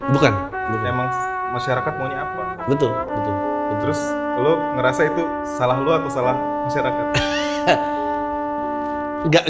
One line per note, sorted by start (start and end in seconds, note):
0.00 0.51 C#4
0.51 2.58 F#4
2.58 3.07 E4
3.07 5.66 D4
5.69 6.20 C#4
6.22 9.32 D4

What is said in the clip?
bukan bukan Emang masyarakat maunya apa. betul betul betul Terus lo ngerasa itu salah lo atau salah masyarakat? nggak